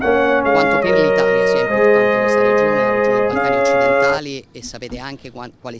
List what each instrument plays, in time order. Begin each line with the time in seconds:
0.00 tuba A#3, trombone C#4, horn C#5, trumpet F#5
0.44 tuba G#3, trumpet F5
0.81 tuba F#3, trombone A#4, trumpet D#5
1.68 tuba G#3, trombone G#4, horn C5
3.32 tuba C#4, horn C#5, trumpet F5